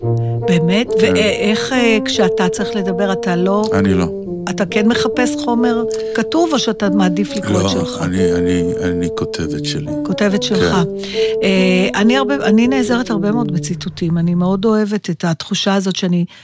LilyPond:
\new Staff \with { instrumentName = "tuba" } { \time 4/4 \tempo 4 = 140 ais,4 ais4 a4 ais4 | c'4 a4 ais2~ | ais8 a8 g4 f4 ais8 a8 | d'4 a2. |
d'4 cis'4 b4 a4~ | a2 d4 d'8 cis'8 | b8 a8 g4 a4 b4 | gis4 a8 gis8 fis8 e8 d4 | }